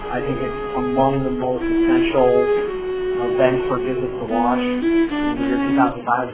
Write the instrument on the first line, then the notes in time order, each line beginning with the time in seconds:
viola
0.00 G#4
1.60 E4
2.16 G#4
2.67 F#4
4.29 B3
4.82 E4
5.09 D4
5.36 C#4